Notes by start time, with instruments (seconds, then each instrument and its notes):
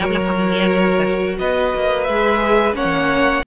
0.00 cello F#3, viola F#4, violin A#4 C#5
1.38 cello B3, violin B4 D#5
1.75 cello A#3
2.03 cello G#3, viola G#4, violin E5
2.73 cello A#3, viola C#4, violin C#5 F#5